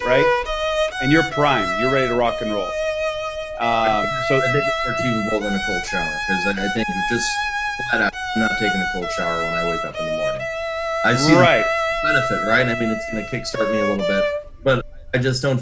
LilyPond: \new Staff \with { instrumentName = "violin" } { \time 4/4 \tempo 4 = 133 b'4 dis''4 fis''4 e''4~ | e''4 dis''2. | e''1 | fis''4 gis''4. fis''8 gis''4~ |
gis''2 fis''2 | e''2 dis''4 e''4~ | e''1~ | e''2 cis''4 d''4 | }